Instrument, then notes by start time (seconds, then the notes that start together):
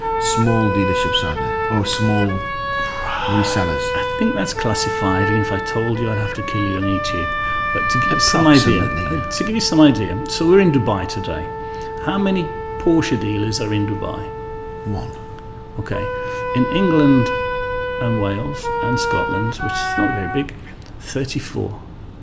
oboe
0.00 A4
0.45 B4
1.35 A4
1.82 B4
2.27 C#5
3.21 B4
4.55 A4
5.93 B4
6.36 C#5
6.80 D5
9.52 A4
15.90 B4
18.62 A#4
19.58 F#4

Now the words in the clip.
small dealerships are there, or small resellers? I think that's classified, and if I told you, I'd have to kill you and eat you. But to give you some idea, yeah. to give you some idea, so we're in Dubai today. How many Porsche dealers are in Dubai? One. Okay, in England and Wales and Scotland, which is not very big, 34,